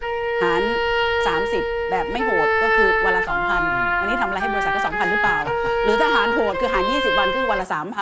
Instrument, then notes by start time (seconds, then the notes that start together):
oboe
0.01 A#4
2.18 A4
3.27 F4
4.39 G4
4.90 G#4
5.45 A#4
6.53 C5